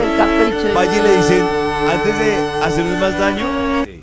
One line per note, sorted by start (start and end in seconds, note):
0.00 0.50 C#4
0.00 0.51 E4
0.00 3.12 A4
0.00 0.51 E5
0.51 3.38 D4
0.51 1.50 D4
0.51 3.85 F#5
1.50 2.87 D3
2.88 3.38 D4
3.12 3.37 B4
3.37 3.85 A#3
3.37 3.85 C#4
3.37 3.85 C#5